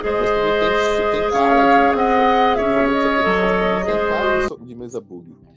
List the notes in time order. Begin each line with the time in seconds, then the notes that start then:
0.00 G#3 G#4 C5 D#5
1.30 C#4 C#5 F5
1.93 C4 D#5 F#5
2.55 C#4 C#5 E5
2.91 D#5
3.21 F#3 A4
3.82 G#3 G#4 C5
4.18 F#4